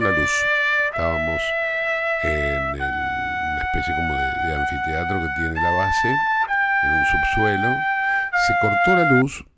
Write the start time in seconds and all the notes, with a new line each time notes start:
0.00 D5
0.92 E5
2.79 F#5
5.54 A5
6.47 G5
8.32 F5